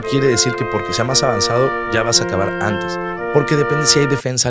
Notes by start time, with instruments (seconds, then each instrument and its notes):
0.00 tuba A3, horn F4, trumpet C5, oboe D#5
0.30 oboe F5
0.57 oboe D#5
1.07 tuba A#3, trumpet A#4, oboe D5
2.12 tuba F3, oboe C5
2.68 trumpet A4
3.15 tuba A#3, trumpet A#4, oboe D5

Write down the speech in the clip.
quiere decir que porque sea más avanzado ya vas a acabar antes, porque depende si hay defensa